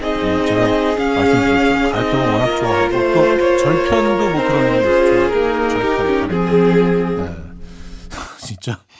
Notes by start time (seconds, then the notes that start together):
0.00 C4 D#4 G#4 D#5
0.96 C#4 F5
1.92 C4 D#4 D#5
2.43 A#3 F4 A#4
2.64 C#5
2.90 A3 C5
3.40 A#3 C#5
3.87 A#4
4.35 C4 D#4 C5
4.83 C#4 F4 G#4
5.28 A#3 D#4 A#4
5.80 D#4 G4
6.05 C#4
6.28 F3 C4 G#4